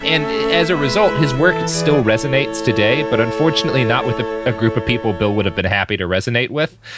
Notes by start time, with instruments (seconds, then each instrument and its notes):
0.00 cello A3, viola C#4, violin A4 E5
0.66 cello G#3, viola B3, violin B4
1.04 viola E4
1.37 cello E3, violin A4
1.72 violin G#4 D5
2.03 cello A3, violin A4 C#5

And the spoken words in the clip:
And as a result, his work still resonates today, but unfortunately not with a, a group of people Bill would have been happy to resonate with.